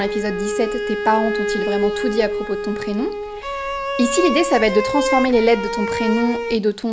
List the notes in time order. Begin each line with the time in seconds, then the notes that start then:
0.00 G#4
3.42 C#5
4.66 C5
5.32 A#4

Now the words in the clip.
l'épisode 17, tes parents t'ont-ils vraiment tout dit à propos de ton prénom? Ici, l'idée, ça va être de transformer les lettres de ton prénom et de ton